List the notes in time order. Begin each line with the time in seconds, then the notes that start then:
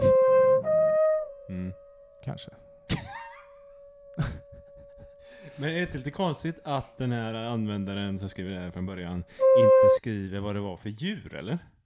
0.00 C5
0.63 D#5
1.25 C#5
9.39 C5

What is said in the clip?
Eh, Mm. kanske. Men är det inte lite konstigt att den här användaren som skriver det här från början inte skriver vad det var för djur, eller?